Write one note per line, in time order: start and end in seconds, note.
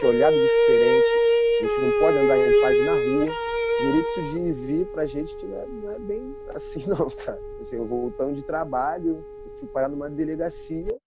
0.00 1.63 A#4
1.63 3.27 G#4
3.27 4.35 A#4
4.35 10.90 G#4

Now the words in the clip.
é olhado diferente, a gente não pode andar em paz na rua. Direito de ir vir para a gente não é, não é, bem assim, não, tá? Assim, voltando de trabalho, eu fui parar numa delegacia,